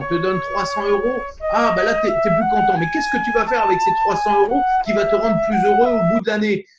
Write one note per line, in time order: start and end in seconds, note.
0.00 1.34 C#5
1.39 2.08 D#5
2.08 2.41 E5
2.41 2.76 F#5
2.76 3.45 G#5
3.45 4.12 A5
4.12 4.46 G#5
4.49 4.83 F#5
4.85 5.51 E5
5.51 5.85 F#5
5.85 6.19 E5